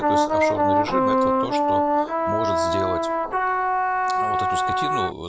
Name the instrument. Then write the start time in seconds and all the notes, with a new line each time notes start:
trombone
0.00 D4
0.28 D#4
0.55 D4
0.90 C4
1.48 D4
2.07 E4
3.32 F#4